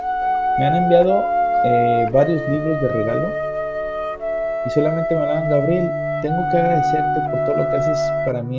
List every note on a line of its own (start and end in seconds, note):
0.00 1.03 F#5
1.07 2.10 F5
2.12 4.18 D#5
4.18 6.24 E5
6.24 7.27 F#5
7.27 8.30 E5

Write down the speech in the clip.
me han enviado eh, varios libros de regalo y solamente me hablan, Gabriel, tengo que agradecerte por todo lo que haces para mí